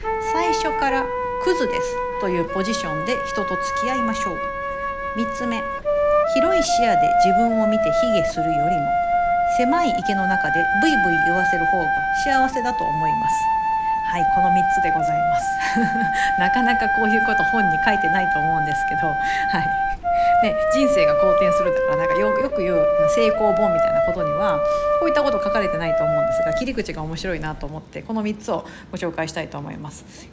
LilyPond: \new Staff \with { instrumentName = "flute" } { \time 4/4 \tempo 4 = 72 a'4 b'2 cis''4~ | cis''2. d''8 e''8 | f''4 e''4 f''2 | g''2. a''4~ |
a''4 g''4 f''8 g''4.~ | g''1 | f''8 dis''8 d''4 c''4 d''4 | e''4 d''2 e''4 | }